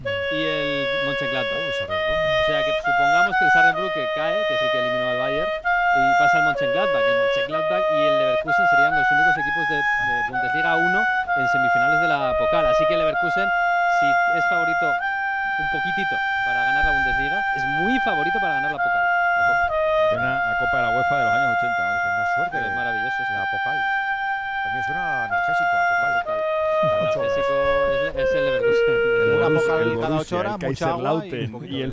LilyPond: \new Staff \with { instrumentName = "clarinet" } { \time 4/4 \tempo 4 = 64 cis''2 dis''4 f''8 fis''8 | dis''2 f''4 cis''4 | dis''4 f''8 fis''8 gis''4 fis''4 | f''4 dis''4 f''2 |
g''1 | f''4 dis''8 f''2~ f''8 | g''2. f''4 | dis''4 cis''4 c''8 ais'4. | }